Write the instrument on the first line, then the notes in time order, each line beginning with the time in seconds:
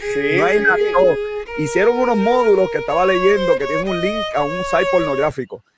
violin
0.00 G#4
1.46 A#4
2.88 C#5
3.35 C5
3.60 C#5
3.86 D#5
4.34 C#5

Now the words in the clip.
Sí, no hay nada. Hicieron unos módulos que estaba leyendo que tienen un link a un site pornográfico.